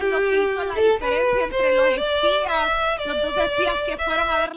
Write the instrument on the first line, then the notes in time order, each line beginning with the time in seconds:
violin
0.00 G4
0.75 A4
1.00 B4
1.51 C5
1.97 D5
2.48 E5
2.98 D5
3.98 E5